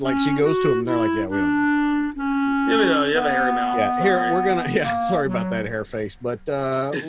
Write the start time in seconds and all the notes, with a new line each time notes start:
0.00 C#4
0.41 F#4
0.84 E4
1.27 D4
2.15 C#4
3.12 B3
4.81 A#3
5.23 F#3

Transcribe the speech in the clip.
Like she goes to them, and they're like, "Yeah, we don't know." Yeah, we know you have a hairy mouth. yeah Sorry. here we're gonna yeah sorry about that hair face but uh